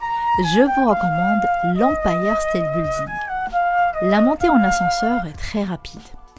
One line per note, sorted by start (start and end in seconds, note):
0.00 0.43 A#5
0.43 0.65 G#5
0.66 0.88 G5
0.88 1.75 F5
1.75 3.06 D#5
3.06 3.27 G#5
3.27 3.49 F#5
3.51 3.93 F5
3.93 4.37 D#5
4.39 5.27 F5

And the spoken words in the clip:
je vous recommande l'Empire State Building. La montée en ascenseur est très rapide